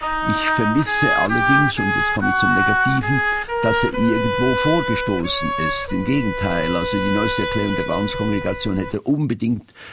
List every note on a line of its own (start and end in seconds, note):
0.01 0.85 D#4
0.85 1.28 G#4
1.28 1.72 G4
1.76 2.19 G#4
2.20 3.01 F#4
3.01 3.45 G#4
3.48 3.91 A#4
3.92 5.23 B4
5.23 5.87 C#5
5.87 8.92 B4